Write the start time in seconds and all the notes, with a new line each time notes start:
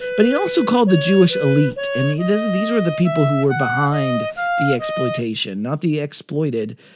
0.00 B4
0.86 C#5
1.29 B4
1.75 C#5
2.17 D#5
3.03 E5
3.48 F#5
3.90 D#5
4.35 F5
4.78 D#5